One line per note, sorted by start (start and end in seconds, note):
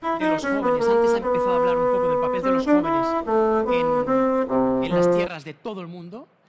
0.02 0.20 E4
0.20 0.40 D#4
0.42 0.61 C#4
0.61 0.78 B3
0.78 1.19 A#3
1.21 2.42 B3
2.42 2.62 C4
2.66 2.82 D4
2.82 3.23 E4
3.26 3.64 A3
3.64 4.05 B3
4.05 4.46 C4
4.48 4.88 C3
4.89 5.27 F3